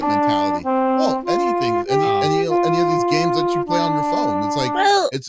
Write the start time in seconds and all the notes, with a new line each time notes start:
0.00 D4
0.62 C4
1.23 F4
1.85 G4
2.45 F4
3.64 D4